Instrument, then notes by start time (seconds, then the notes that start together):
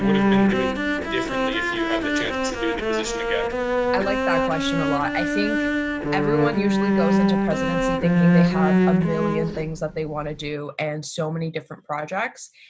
cello
0.00 G3
0.52 C4
0.76 D4
1.05 E4
1.28 C4
1.52 F4
1.77 E4
2.02 D4
2.29 C4
2.53 A#3
2.79 A3
3.04 A#3
3.50 B3
4.03 C4
4.51 C#4
5.01 D4
6.04 D3
6.52 G3
7.50 C4
8.03 F3
8.50 F#3
9.03 G#3